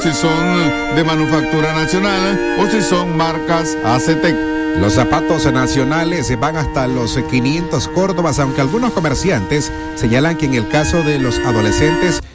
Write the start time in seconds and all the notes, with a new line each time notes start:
0.00 A#3 D4 A#4 F5
1.00 D#4 G5
2.04 D4 F4 G#5
3.06 D#4 G5
6.11 D#3
9.17 D#4
10.69 G#5
11.17 D4 F4 A#5